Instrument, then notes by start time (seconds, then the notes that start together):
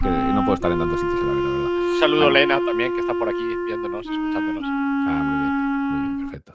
clarinet
0.01 C4
0.60 F4
4.04 D#4
4.58 C#4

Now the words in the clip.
que no puedo estar en tantos sitios, la verdad. la verdad. Un saludo. Lena, también, que está por aquí viéndonos, escuchándonos. Ah, muy bien, muy bien, perfecto.